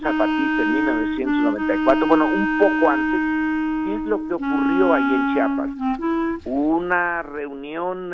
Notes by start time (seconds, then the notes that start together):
0.00 D#4
1.21 D4
1.55 D#4
4.38 C#4
5.76 C4
5.98 E4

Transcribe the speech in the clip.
zapatista en 1994, bueno, un poco antes, ¿qué es lo que ocurrió ahí en Chiapas? Una reunión